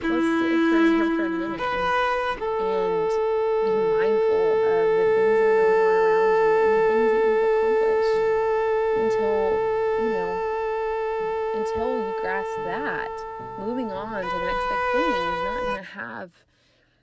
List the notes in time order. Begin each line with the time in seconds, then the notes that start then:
0.02 E4
1.58 B4
2.39 A4
14.21 B4